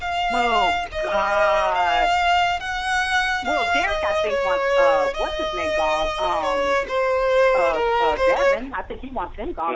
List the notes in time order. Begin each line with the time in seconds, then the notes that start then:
0.00 F5
0.92 D#5
1.74 F5
2.59 F#5
3.44 F5
3.87 D#5
4.29 C#5
5.14 D#5
6.42 C#5
6.88 C5
7.73 A#4
8.17 C5
8.36 C#5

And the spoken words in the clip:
Oh God. Well, Derrick, I think wants uh, what's his name gone? Um, uh, uh, Devin. I think he wants him gone.